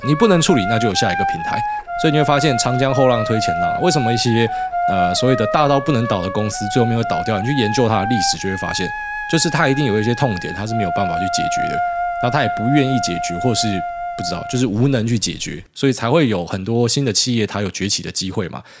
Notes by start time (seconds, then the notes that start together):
0.00 C#5
0.46 F5
0.92 G5
1.36 G#5
1.86 F5
2.87 D#5
3.33 F5
3.78 F#5
4.24 G#5
4.47 F#5
4.70 F5
5.16 D#5
5.61 C#5
6.51 F#5
7.01 F5
7.23 F#5
7.42 G#5
7.90 G5
8.37 G#5
10.66 F5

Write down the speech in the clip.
你不能处理，那就有下一个平台。所以你会发现长江后浪推前浪。为什么一些呃所谓的大到不能倒的公司最后面会倒掉？你去研究它的历史，就会发现，就是它一定有一些痛点，它是没有办法去解决的，那它也不愿意解决，或是。不知道，就是无能去解决，所以才会有很多新的企业它有崛起的机会嘛。